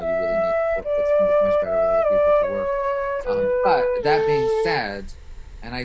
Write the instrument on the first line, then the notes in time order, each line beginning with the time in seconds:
flute
0.00 E5
0.84 D5
1.64 E5
2.04 D5
2.42 C#5
3.24 B4
4.02 A4